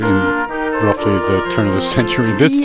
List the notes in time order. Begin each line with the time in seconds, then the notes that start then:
0.00 A#3 D4 F4 A#4
0.47 D#3 D#4 G4
0.71 A4 C5
0.95 D3 F4 A#4 D5
1.20 D#3
1.44 F3 C5
1.68 C4
1.93 F4 A4
2.19 D#4